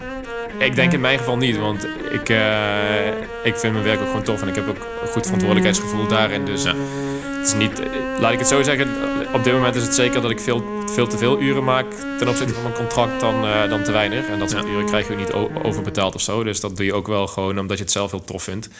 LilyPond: \new Staff \with { instrumentName = "cello" } { \time 4/4 \tempo 4 = 120 c'8 ais8 gis8 f8 ais4 dis8 dis'8 | d'8 c'8 ais8 a4 ais4 c'8~ | c'8 cis'4 ais4 fis4 gis8~ | gis8 cis2 cis'4 c'8~ |
c'4. cis'4 c'4 cis'8~ | cis'8 gis2.~ gis8 | cis'4 ais4 c'4 d'4 | dis'4 gis4 ais4 dis4 | }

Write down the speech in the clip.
ik denk in mijn geval niet, want ik, ik vind mijn werk ook gewoon tof en ik heb ook een goed verantwoordelijkheidsgevoel daarin. Dus Ja. Het is niet, laat ik het zo zeggen, op dit moment is het zeker dat ik veel, veel te veel uren maak ten opzichte van mijn contract dan, eh, dan te weinig. En dat soort Ja. uren krijg je ook niet overbetaald of zo. Dus dat doe je ook wel gewoon omdat je het zelf heel tof vindt.